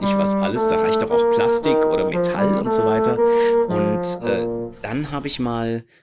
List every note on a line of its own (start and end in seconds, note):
0.00 0.52 G3
0.54 1.06 A3
1.08 1.61 A#3
1.61 2.12 D#3
2.12 2.36 F3
2.36 2.62 G3
2.64 3.15 A3
3.15 3.67 A#3
3.67 4.19 F3
4.19 4.71 A#2